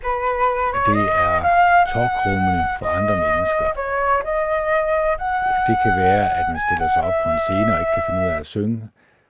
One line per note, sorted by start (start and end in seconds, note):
0.03 0.72 B4
0.72 0.94 C#5
0.94 1.40 D#5
1.42 1.85 F5
1.85 2.79 F#5
2.80 3.74 D#5
3.75 4.22 C#5
4.23 5.17 D#5
5.18 6.54 F#5
6.54 6.78 G#5
6.78 7.01 F#5
7.01 8.42 E5